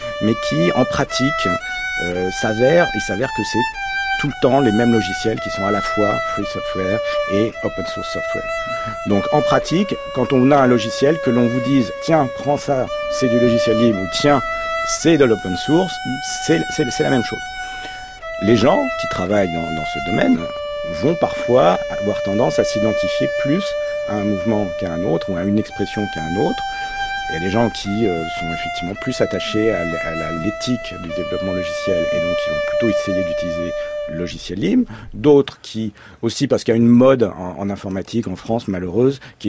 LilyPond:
\new Staff \with { instrumentName = "violin" } { \time 4/4 \tempo 4 = 56 d''4 e''8 fis''8 g''4 a''8 g''8 | fis''4 e''4 d''4 e''4~ | e''8 d''8 cis''2. | d''4 e''4 fis''2~ |
fis''4 e''4 f''4 d''4~ | d''1 | g''2 f''4 e''4~ | e''4 d''2. | }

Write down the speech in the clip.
mais qui, en pratique, euh, s'avère, il s'avère que c'est tout le temps les mêmes logiciels qui sont à la fois free software et open source software. Donc en pratique, quand on a un logiciel, que l'on vous dise tiens, prends ça, c'est du logiciel libre, ou tiens, c'est de l'open source, c'est la même chose. Les gens qui travaillent dans, dans ce domaine vont parfois avoir tendance à s'identifier plus à un mouvement qu'à un autre ou à une expression qu'à un autre. Il y a des gens qui euh, sont effectivement plus attachés à l'éthique du développement logiciel et donc qui vont plutôt essayer d'utiliser le logiciel libre. D'autres qui, aussi parce qu'il y a une mode en, informatique en France malheureuse, qui